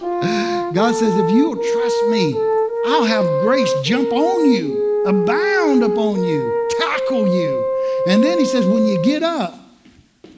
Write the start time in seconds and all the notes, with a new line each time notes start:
0.01 F4
0.75 A4
1.55 A#4
2.31 A4
2.68 A#4
3.07 C5
3.86 A#4
4.62 G#4
6.14 A#4
6.92 C5